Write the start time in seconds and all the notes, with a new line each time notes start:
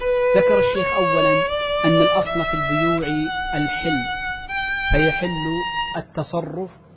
0.00 B4
0.75 C#5
1.47 D5
2.25 E5
3.02 F#5
4.48 G5
5.23 A#5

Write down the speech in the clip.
ذكر الشيخ أولا أن الأصل في البيوع الحل فيحل التصرف